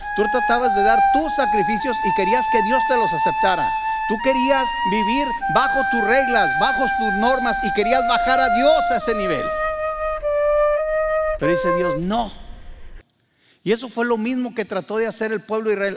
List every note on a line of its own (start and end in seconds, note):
0.00 0.60 G#5
0.61 1.21 G5
1.22 1.78 G#5
1.78 4.18 A5
4.19 5.39 A#5
5.40 7.80 G5
7.80 8.99 F5
8.99 10.19 D#5
10.22 10.76 D5
10.76 11.36 D#5
11.41 12.01 C5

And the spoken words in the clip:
Tú tratabas de dar tus sacrificios y querías que Dios te los aceptara. Tú querías vivir bajo tus reglas, bajo tus normas y querías bajar a Dios a ese nivel. Pero dice Dios, no. Y eso fue lo mismo que trató de hacer el pueblo de Israel.